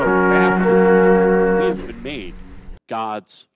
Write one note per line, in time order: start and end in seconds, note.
0.00 1.78 F#3
0.00 0.60 C#4
0.00 0.58 F#4
0.00 0.58 A#4
0.58 1.76 A#3
0.58 1.74 C#4
0.58 1.75 F#4